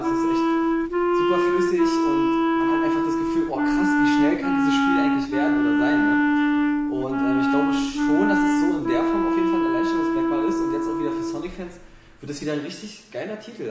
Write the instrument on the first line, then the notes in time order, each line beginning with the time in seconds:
clarinet
0.00 E4
0.89 F4
1.74 E4
3.54 D4
4.38 C#4
5.28 D4
7.07 C#4
7.93 D4
8.81 E4